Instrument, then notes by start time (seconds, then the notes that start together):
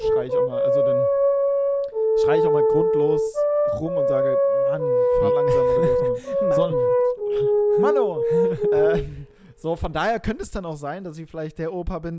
horn
0.00 A4
0.28 B4
0.50 C#5
1.92 A4
3.34 D5
3.84 C#5
4.78 B4
6.24 C#5
6.69 B4
7.17 G#4
8.13 A#4
8.58 G#4